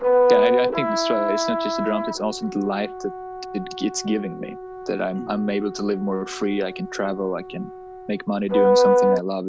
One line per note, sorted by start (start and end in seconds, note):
0.00 0.72 B3
0.72 2.16 E4
2.16 8.49 F#4
8.50 9.19 B3